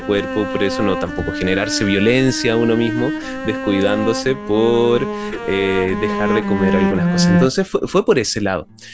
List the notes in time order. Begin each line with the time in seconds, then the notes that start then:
0.00 C4
1.07 D4
2.15 D#4
3.21 C4
4.25 G#3
5.35 A#3
5.89 G#3
6.42 G3
6.95 F3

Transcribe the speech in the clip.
cuerpo, por eso no tampoco generarse violencia a uno mismo, descuidándose por eh, dejar de comer algunas cosas. Entonces fue, por ese lado.